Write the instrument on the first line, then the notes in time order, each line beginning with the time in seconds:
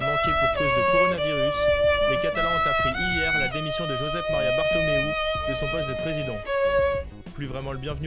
violin
0.00 E5
0.55 C#5
1.17 D5
2.35 E5
2.94 F#5
3.51 D#5
6.45 C#5